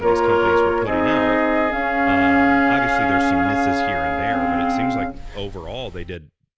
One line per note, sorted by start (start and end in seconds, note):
0.00 0.86 A#3
0.00 0.86 F4
0.00 0.85 A#4
0.00 0.87 C#5
0.85 1.72 C4
0.85 1.69 D#4
0.85 5.14 G#4
0.85 1.72 D#5
1.69 4.27 C#4
1.69 3.43 C#4
1.69 5.14 F5
3.43 5.14 C#3
4.27 5.13 C4